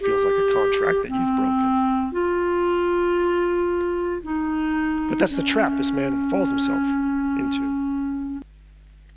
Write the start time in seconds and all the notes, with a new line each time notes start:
0.00 G4
1.06 C4
2.11 F4
4.22 D#4
5.27 C#4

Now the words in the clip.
feels like a contract that you've broken. But that's the trap this man falls himself into.